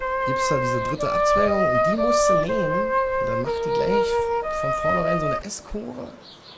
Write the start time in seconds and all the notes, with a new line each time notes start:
0.00 C5
0.98 D5
1.46 D#5
1.96 D5
2.47 C5
3.45 A#4
4.42 D#5